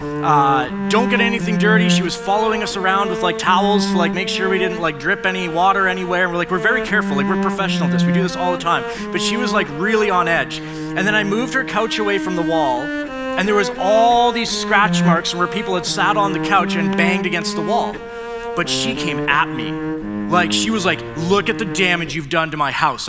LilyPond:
\new Staff \with { instrumentName = "cello" } { \time 4/4 \tempo 4 = 87 d4 g4 f4 ais4 | a4 g4 a4 ais4~ | ais4. a8 g4 f4 | c'8 ais8 gis4 ais4 dis4~ |
dis4 dis'4. d'8 c'8 b8 | c'8 ais8 gis8 f8 ais4 dis4 | g4 gis4 ais4 c8 d8 | dis4 gis,4 ais,4 dis4 | }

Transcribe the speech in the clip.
uh, don't get anything dirty. She was following us around with like towels to like make sure we didn't like drip any water anywhere. And we're like, we're very careful. Like, we're professional this. We do this all the time. But she was like really on edge. And then I moved her couch away from the wall and there was all these scratch marks where people had sat on the couch and banged against the wall. But she came at me. Like, she was like, Look at the damage you've done to my house.